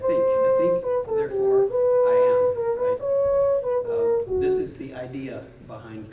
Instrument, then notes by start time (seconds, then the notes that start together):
horn
0.00 C5
0.83 B4
1.07 A4
1.29 G4
1.69 B4
2.55 A#4
2.77 B4
3.00 C#5
3.63 B4
3.84 A#4
4.27 F#4